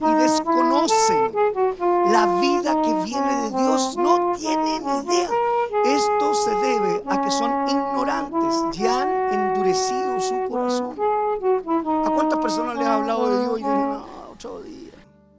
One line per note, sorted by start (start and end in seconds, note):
0.01 0.43 D#4
0.43 0.86 E4
0.86 1.30 A4
1.32 1.52 G#4
1.52 1.74 F#4
1.76 2.62 F4
2.62 3.06 D#4
3.09 3.50 C#4
3.50 3.93 C4
3.93 4.37 F4
4.41 4.80 D#4
4.80 5.02 C#4
5.03 5.25 F4
5.28 5.68 A#4
5.68 7.00 G#4
7.01 8.29 C#4
8.29 8.73 E4
8.76 10.49 F#4
10.49 10.93 B3
10.96 11.38 G#4
11.38 11.60 F#4
11.63 11.82 E4
11.82 12.70 D#4
12.70 13.13 C#4
13.13 13.57 B3
13.58 14.02 C#4